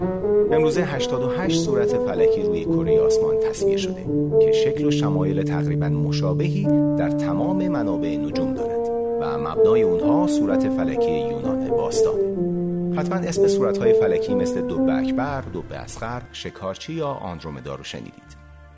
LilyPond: \new Staff \with { instrumentName = "tuba" } { \time 4/4 \tempo 4 = 126 fis8 gis8 ais8 fis8 b4 e8 gis8 | b8 a8 gis8 e8 a4. g8 | fis8 d8 a4 d2~ | d2 d'2~ |
d'4. c'8 ais2 | a4 d'4 c'4 ais4 | c'8 ais8 a8 g8 f2 | g4 a4 b4 c'4 | }